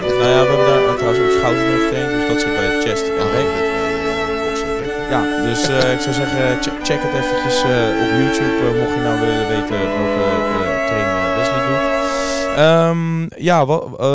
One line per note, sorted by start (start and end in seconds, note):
0.00 0.98 B3
0.00 0.47 F#4
0.00 0.99 B4
0.00 0.96 D5
0.47 0.95 G4
0.95 1.94 C#4
0.95 1.43 F#4
0.95 6.79 A4
0.95 1.93 E5
1.45 1.93 E4
1.95 2.92 D4
1.95 2.89 D4
1.95 2.88 F#5
2.88 4.83 A3
2.88 4.85 C#4
2.88 4.81 E5
4.84 5.80 D4
4.84 7.75 D4
4.84 6.77 F#5
5.80 6.77 C#4
6.78 7.75 B3
6.78 7.73 B4
6.78 8.74 G5
7.73 8.71 C#4
7.73 8.72 E4
7.73 9.67 A4
8.71 9.68 D4
8.71 10.65 D4
8.71 9.70 F#5
9.69 10.63 G#3
9.69 10.65 B4
9.69 12.59 E5
10.63 12.56 A#3
10.63 12.58 C#4
10.63 12.58 C#5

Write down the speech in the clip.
Of nou ja, we hebben daar trouwens ook schouders mee getraind. Dus dat zit bij chest en Armen back. zitten bij borst en rug. Hè? Ja, dus ik zou zeggen, che check het eventjes op YouTube. mocht je nou willen weten welke trainingen Wesley doet. Um, ja, wat,